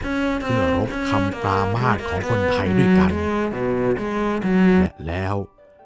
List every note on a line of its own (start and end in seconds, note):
0.03 0.41 C#4
0.41 0.85 C4
0.90 1.32 C#4
1.32 1.76 A#3
1.79 1.99 G#3
1.99 2.21 A#3
2.21 2.65 B3
2.65 3.09 F#3
3.10 3.52 G#3
3.52 3.96 B2
3.98 4.42 G#3
4.43 4.86 F#3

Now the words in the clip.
เพื่อรบคำปรามาสของคนไทยด้วยกันและแล้ว